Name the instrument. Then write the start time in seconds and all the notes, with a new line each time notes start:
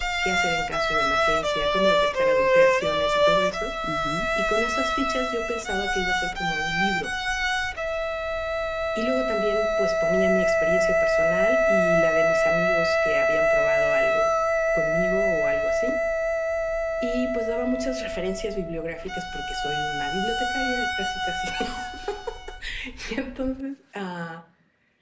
violin
0.00 F5
0.72 E5
1.42 D5
2.14 C5
2.80 D5
3.53 E5
5.64 F#5
6.35 G5
7.03 F#5
7.76 E5
19.07 F#5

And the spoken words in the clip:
qué hacer en caso de emergencia, cómo detectar adulteraciones y todo eso. Y con esas fichas yo pensaba que iba a ser como un libro. Y luego también pues ponía mi experiencia personal y la de mis amigos que habían probado algo conmigo o algo así. Y pues daba muchas referencias bibliográficas porque soy una bibliotecaria casi casi. y entonces, ah,